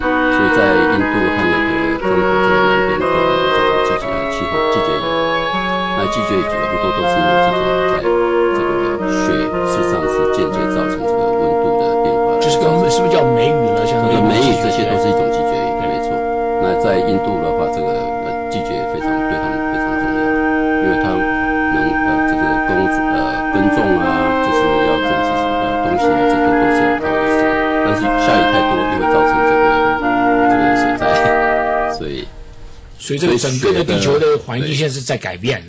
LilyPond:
<<
  \new Staff \with { instrumentName = "flute" } { \time 4/4 \tempo 4 = 60 b'2 cis''4 dis''4 | e''4 gis''4 dis''4 f''8 dis''8 | cis''4 dis''2 f''4~ | f''1~ |
f''2. g''4~ | g''1~ | g''4 f''2 dis''4 | f''8 g''16 gis''16 g''4 f''4 dis''4 | }
  \new Staff \with { instrumentName = "oboe" } { \time 4/4 fis'4 gis'4 ais'4 c''4 | cis''2~ cis''8 c''4. | ais'1~ | ais'1~ |
ais'1~ | ais'1 | c''2 ais'8 gis'8 g'4 | c''4 ais'4. gis'8 g'4 | }
  \new Staff \with { instrumentName = "clarinet" } { \time 4/4 dis'4. e'8 fis'2 | gis'2.~ gis'8 fis'8 | f'4 dis'8 f'8 fis'8 dis'8 d'4~ | d'1~ |
d'2. dis'4~ | dis'1~ | dis'2 d'4 dis'4~ | dis'2 d'4 ais4 | }
  \new Staff \with { instrumentName = "bassoon" } { \time 4/4 b8 ais8 gis4 fis4 e8 dis8 | cis8 dis8 e8 fis8 gis4 f4 | ais8 gis8 fis8 f8 dis8 fis8 ais4~ | ais1~ |
ais2. dis'4 | dis2 dis'4. d'8 | c'8 ais8 gis4 ais4 dis4 | gis4 ais4 ais,4 dis4 | }
>>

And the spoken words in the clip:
所以在印度和那个中国这个南边都很多叫做季节呃气候季节雨。那季节雨有很多都是因为这种在。这个雪事实上是间接造成这个温度的变化来，就是跟是不是叫梅雨了？像那个梅雨这些都是一种季节雨，没错。那在印度的话，这个呃季节也非常对他们非常重要，因为它能呃就是耕呃耕种啊，就是要种植呃东西啊，这都都是要靠雨水。但是下雨太多又会造成这个这个水灾，所以。所以这个整个的地球的环境现在是在改变。